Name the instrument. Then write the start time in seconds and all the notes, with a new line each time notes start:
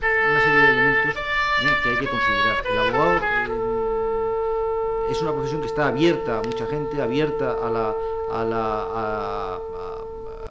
oboe
0.02 A4
1.15 D5
2.04 C#5
2.64 B4
2.92 A4
3.20 G#4
3.48 A4